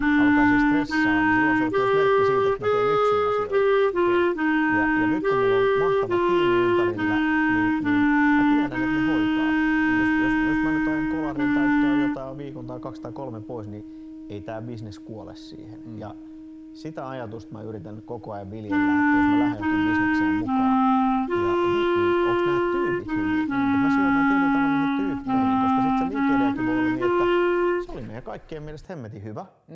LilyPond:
\new Staff \with { instrumentName = "clarinet" } { \time 4/4 \tempo 4 = 69 d'4 dis'4 g'4 gis'4 | g'8 f'8 dis'4 g'4 f'4 | dis'4 d'4 dis'2~ | dis'4 d'4 dis'2~ |
dis'1~ | dis'4. d'4 dis'4 c'8~ | c'8 f'2 dis'8 cis'4~ | cis'4 c'4 cis'8 dis'8 f'4 | }